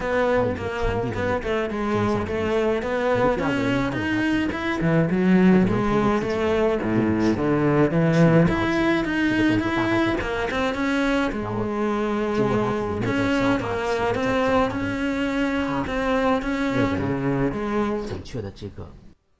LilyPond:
\new Staff \with { instrumentName = "cello" } { \time 4/4 \tempo 4 = 106 b4 ais4 b8 a8 gis4 | a4 b4 cis'4 dis'4 | e'8 e8 fis4 gis4 a4 | a,4 d4 e4 e'4 |
dis'4 e'4 ais8 c'8 cis'4 | gis2. cis'4 | ais4 c'4 cis'2 | c'4 cis'4 cis4 gis4 | }